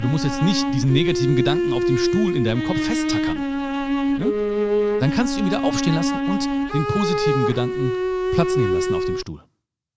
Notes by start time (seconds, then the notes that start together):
0.00 C#4
0.89 F4
2.54 D#4
3.35 C#4
4.20 G#3
5.03 C#4
6.69 G#4
7.55 F#4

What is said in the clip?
du musst jetzt nicht diesen negativen Gedanken auf dem Stuhl in deinem Kopf festtackern. Ne? Dann kannst du ihn wieder aufstehen lassen und den positiven Gedanken Platz nehmen lassen auf dem Stuhl.